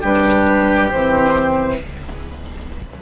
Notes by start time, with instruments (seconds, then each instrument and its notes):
0.00 bassoon G3, clarinet D4, oboe G4, flute B4
0.91 bassoon E3, clarinet C4, flute C5